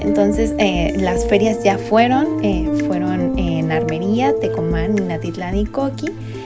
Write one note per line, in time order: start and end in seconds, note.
0.00 1.04 D4
1.04 2.09 A#3
2.11 2.64 D#4
2.64 3.16 D4
3.17 3.68 C4
3.68 4.20 A#3
4.20 5.25 A3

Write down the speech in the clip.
Entonces, eh, las ferias ya fueron, fueron en Armería, Tecomán, Minatitlán y Coqui.